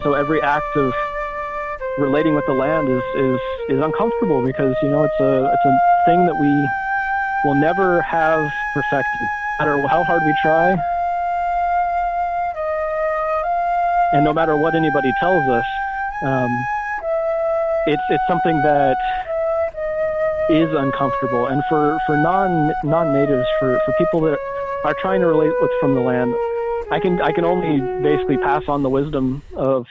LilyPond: \new Staff \with { instrumentName = "flute" } { \time 4/4 \tempo 4 = 67 d''2 c''2 | ais'4 dis''4 f''4 g''4~ | g''4 gis''2 g''4 | f''2 dis''4 f''4 |
g''2 gis''4 e''4 | fis''4. e''8 dis''4 cis''4 | fis''4. e''8 dis''4 cis''4 | b'4 ais'4 gis'4 fis'4 | }